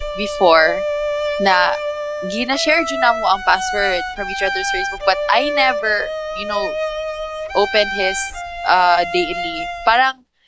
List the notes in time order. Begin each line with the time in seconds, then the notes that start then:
0.00 D5
2.51 E5
3.33 F#5
4.16 G5
5.00 D5
5.83 D#5
7.48 G5
8.34 F5